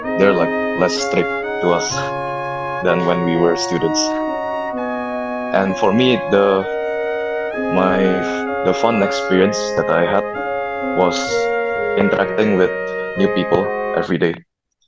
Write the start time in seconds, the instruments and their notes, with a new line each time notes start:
0.00 tuba C4, trombone D#4, horn G#4, trumpet D#5
0.95 tuba C#4, trombone C#4, trumpet F5
1.42 trombone D#4, trumpet F#5
1.89 tuba C#3, trombone F4, horn C#5, trumpet G#5
2.82 tuba F#4, trombone F#4, trumpet A#5
3.32 tuba F4
3.79 tuba D#4, horn D#5
4.26 tuba C#4
4.72 tuba B3, trumpet G#5
5.65 tuba C#4, trombone F4, horn C#5
6.59 trombone A#4, horn D#5, trumpet F#5
7.51 tuba C4, trombone G#4, trumpet G#5
8.02 trumpet F#5
8.46 tuba C#4, horn C#5, trumpet F5
9.38 tuba G#3, horn C5, trumpet D#5
10.33 tuba C#4, horn C#5, trumpet F5
10.80 tuba C4
11.28 tuba A#3, trombone A#4
11.75 tuba G#3
12.19 tuba F#3, trumpet D#5
13.14 tuba G#3, trombone G#4, horn C5
13.63 trombone F#4